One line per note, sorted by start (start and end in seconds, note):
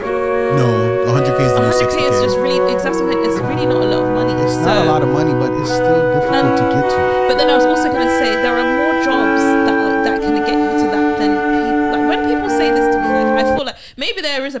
0.00 1.14 A#3
0.00 2.84 F#4
0.00 1.11 C#5
0.00 1.71 C#5
1.11 2.24 B3
1.11 2.25 D#5
1.71 2.83 B4
2.24 3.37 F#3
2.31 3.42 C#5
2.83 3.41 E4
2.83 3.39 A#4
3.39 5.65 B2
3.39 6.24 D#4
3.39 5.66 F#4
3.39 5.67 B4
5.66 6.24 B3
5.66 9.06 B4
5.66 7.93 F#5
6.24 6.79 C#4
6.24 6.80 E4
6.79 7.36 D#4
6.79 7.36 F#4
7.36 7.93 B3
7.36 7.92 D#4
7.93 10.19 E4
7.93 9.07 E4
7.93 10.20 G5
9.07 10.18 C#4
9.07 12.46 A4
10.18 12.45 D4
10.18 13.59 D4
10.18 12.46 F#5
12.46 13.01 A#3
12.46 13.02 A#4
12.46 13.59 G5
13.01 13.58 A3
13.01 13.59 C5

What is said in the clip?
money. No 100k is the 100k 60k is just really exactly something. It's really not a lot of money. it's not a lot of money but it's still difficult to get to But then I was also going to say there are more jobs that are, that can get you to that than people. Like when people say this to me, like I feel like maybe there is a